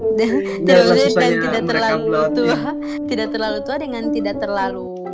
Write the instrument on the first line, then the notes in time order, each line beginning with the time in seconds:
tuba
0.00 A3
0.28 G3
0.87 A3
1.43 B3
1.71 C#4
2.00 A3
2.26 D4
3.46 C#4
4.02 D4
4.33 C#4
4.59 B3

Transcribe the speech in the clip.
Dan maksudnya dan tidak terlalu berlatih. tua. Tidak terlalu tua dengan tidak terlalu